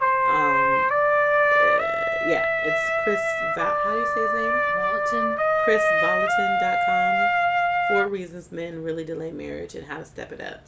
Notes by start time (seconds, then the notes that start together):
0.00 C5
0.90 D5
1.79 E5
3.58 D5
5.37 D#5
6.27 F5